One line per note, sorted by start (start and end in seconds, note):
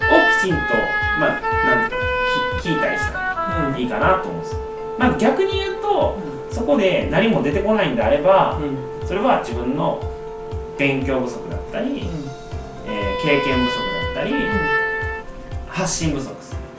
0.00 0.47 A4
0.49 1.42 G#4
1.42 1.89 A4
1.90 2.62 B4
2.64 2.86 A4
2.86 3.10 G#4
3.13 3.34 F#4
3.34 3.82 E4
3.82 12.86 A4
12.86 14.29 B4
14.30 15.26 A4